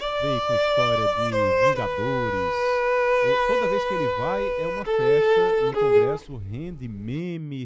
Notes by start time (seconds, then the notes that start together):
0.00 D5
1.32 C5
1.75 B4
4.85 A4
5.74 G#4